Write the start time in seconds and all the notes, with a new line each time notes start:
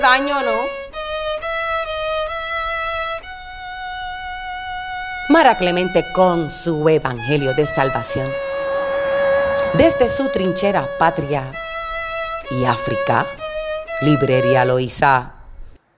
0.00 C#5
0.93 D#5
1.41 E5
1.85 D#5
2.28 E5
3.22 F#5
7.17 G#5
7.38 F#5
7.62 E5
8.07 C#5
11.52 E5
12.44 C#5
13.38 D#5
13.87 E5
14.30 C#5